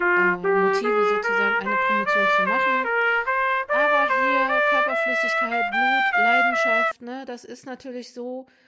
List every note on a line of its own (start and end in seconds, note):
0.00 0.40 F4
0.43 0.83 G4
0.83 1.23 G#4
1.23 1.64 A#4
1.65 2.05 C5
2.05 2.46 D5
2.46 2.84 C5
2.84 3.25 A#4
3.26 3.67 C5
3.68 4.09 D5
4.09 4.48 C5
4.48 4.88 D5
4.88 5.50 E5
5.51 5.71 F5
5.72 6.12 G5
6.12 6.52 F5
6.52 6.91 E5